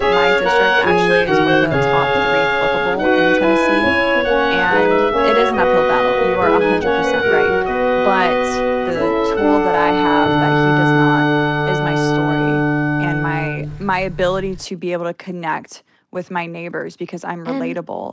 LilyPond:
<<
  \new Staff \with { instrumentName = "oboe" } { \time 4/4 \tempo 4 = 141 f''4 fis''4 gis''4 fis''4 | f''2. fis''4 | gis''2 fis''4. e''8~ | e''4 dis''2 e''8 gis''8 |
fis''2 dis''2~ | dis''4 e''4 fis''2~ | fis''1~ | fis''1 | }
  \new Staff \with { instrumentName = "clarinet" } { \time 4/4 cis''2~ cis''8 c''8 ais'8 c''8 | cis''2. b'4~ | b'4 cis''2 b'4 | cis''4 b'2. |
cis''8 b'8 ais'4 b'2~ | b'4 a'2.~ | a'1~ | a'1 | }
  \new Staff \with { instrumentName = "saxophone" } { \time 4/4 gis'4 ais'4 gis'4 fis'4 | gis'2. fis'4 | e'2 cis'4 dis'4 | cis'8 fis'2~ fis'8 e'8 dis'8 |
cis'4 fis'2.~ | fis'4 e'4 d'2~ | d'1~ | d'1 | }
  \new Staff \with { instrumentName = "tuba" } { \time 4/4 cis'4 ais4 f4 dis4 | cis4 cis'2 dis'4 | e'8 dis'8 cis'8. b16 ais4 gis4 | ais4 b4. ais8 gis4 |
ais4 gis8 fis8 b2~ | b4 cis'4 d'2 | d1~ | d1 | }
>>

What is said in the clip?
My district actually is one of the top three flippable in Tennessee, and it is an uphill battle. You are 100% right. But the tool that I have that he does not is my story and my my ability to be able to connect with my neighbors because I'm relatable.